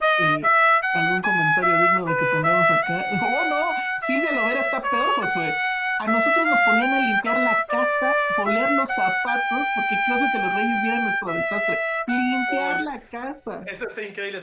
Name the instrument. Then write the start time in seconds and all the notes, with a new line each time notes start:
trumpet
0.01 D#5
0.42 E5
0.82 F#5
1.22 G#5
1.61 E5
2.06 B4
2.43 E5
2.82 F#5
4.01 E5
4.82 C#5
5.21 F#5
6.06 E5
6.44 F5
6.81 G5
7.25 E5
7.68 D5
8.45 E5
8.88 F#5
9.26 G5
11.26 E5
12.07 F#5